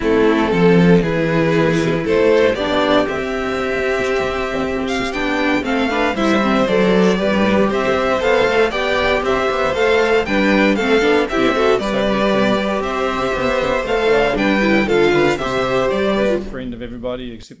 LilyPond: <<
  \new Staff \with { instrumentName = "violin" } { \time 4/4 \tempo 4 = 117 a'2 b'2 | c''4 d''4 e''2~ | e''4. f''8 g''4 f''4 | e''4 d''2 e''4 |
f''4 g''4 e''4 f''4 | g''4 f''4 e''4 d''4~ | d''4 e''2 f''4 | g''4 f''4 e''4 d''4 | }
  \new Staff \with { instrumentName = "violin" } { \time 4/4 e'4 a'4 gis'2 | a'4 g'2.~ | g'2. a'8 b'8 | c''2 b'4 c''4~ |
c''4 d''4 c''2 | b'4 a'4 g'8 a'8 b'4~ | b'4 c''2. | b'4 a'8 b'8 c''4. b'8 | }
  \new Staff \with { instrumentName = "viola" } { \time 4/4 c'2 e'2~ | e'4 d'4 c'2~ | c'2 d'4 c'8 d'8 | e'8 c'8 a'4 g'2 |
a'4 g'2 a'4 | d'4 c'8 d'8 e'8 fis'8 g'4~ | g'2. a'4 | d'8 e'8 f'4 g'4.~ g'16 f'16 | }
  \new Staff \with { instrumentName = "cello" } { \time 4/4 a4 f4 e2 | a4 b4 c'2~ | c'2 b4 a4 | g4 fis4 g4 c'4 |
b8 a8 b4 c'8 b8 a4 | g4 a8 b8 c'4 g4~ | g4 c'4 b4 a4 | g4 d4 c4 g4 | }
>>